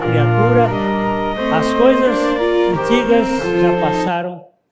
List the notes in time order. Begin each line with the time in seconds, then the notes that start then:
0.00 A#2 D4 F4 A#4
0.66 G3 A#4 D#5
1.36 A3 C4 C5
2.05 A#3 D4 D5
2.37 F4 A#4
2.73 D#3 G4 C5
3.05 C4
3.42 F3 F4 A4
3.77 D#4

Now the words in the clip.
criatura. As coisas antigas já passaram,